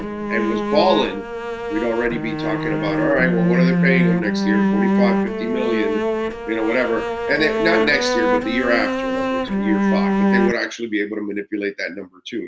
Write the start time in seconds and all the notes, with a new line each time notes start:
0.00 G#3
1.05 A#3
2.11 D#3
3.18 F3
4.22 G3
5.26 A3
6.31 A#3
7.35 A3
7.89 B3
8.42 C4
9.48 G3